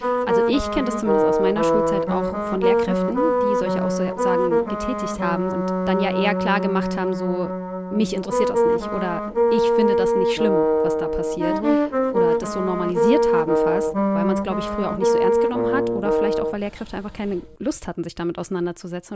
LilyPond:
\new Staff \with { instrumentName = "bassoon" } { \time 4/4 \tempo 4 = 116 b8 ais8 gis4 dis4 e4 | fis8 gis8 ais8 fis8 b4 fis4 | b8. ais16 gis4 fis2~ | fis1 |
b8 ais8 gis4 ais2 | dis2 dis'8 d'8 c'8 ais8 | gis4 ais4 dis4 g4 | gis4 ais4 ais,4 dis4 | }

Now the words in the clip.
Also ich kenne mhm. das zumindest aus meiner Schulzeit auch von Lehrkräften, die solche Aussagen getätigt haben und dann ja eher klar gemacht haben, so mich interessiert das nicht oder ich finde das nicht schlimm, was da passiert. Mhm oder das so normalisiert haben fast, weil man es, glaube ich, früher auch nicht so ernst genommen hat oder vielleicht auch, weil Lehrkräfte einfach keine Lust hatten, sich damit auseinanderzusetzen